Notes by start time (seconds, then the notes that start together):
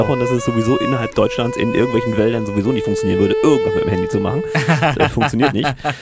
0.00 B4
0.37 C#5
1.14 B4
2.62 A4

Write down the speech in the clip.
davon, dass es sowieso innerhalb Deutschlands in irgendwelchen Wäldern sowieso nicht funktionieren würde, irgendwas mit dem Handy zu machen. Das funktioniert nicht.